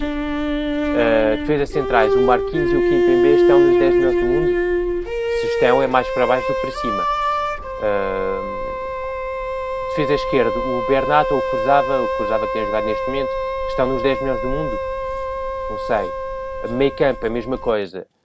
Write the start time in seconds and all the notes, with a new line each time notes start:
0.00 D4
1.71 G4
2.53 F4
5.06 A#4
5.92 C5
6.74 D5
7.62 C5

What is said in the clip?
Uh, ah, defesa centrais, o Marquinhos e o Kimpembe estão nos 10 melhores do mundo? Se estão, é mais para baixo do que para cima. Uh, defesa esquerda, o Bernat ou o Cruzava, o Cruzava que tem jogado neste momento, estão nos 10 melhores do mundo? Não sei. Meio campo, a mesma coisa